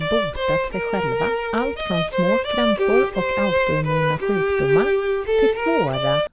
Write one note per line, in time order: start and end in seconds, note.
0.00 0.34 D5
0.35 0.70 C5
0.71 1.75 A#4
1.75 2.10 D#5
2.11 2.44 C5
2.44 2.78 D5
2.78 3.13 G4
3.14 3.83 C5
3.84 4.19 B4
4.20 5.25 G4
5.26 5.55 A4
5.55 5.90 A#4
5.93 6.27 D5